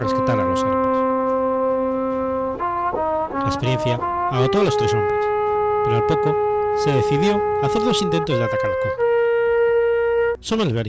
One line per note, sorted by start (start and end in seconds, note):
0.00 2.59 C4
2.59 2.93 F4
2.95 3.29 D#4
3.32 3.63 C#4
3.63 3.97 D#4
4.00 4.34 F4
4.34 4.67 G4
4.67 8.29 G#4
8.29 8.97 C5
8.97 10.35 A#4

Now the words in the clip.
rescatar a los serpas. La experiencia agotó a los tres hombres, pero al poco se decidió hacer dos intentos de atacar la cumbre. Somerville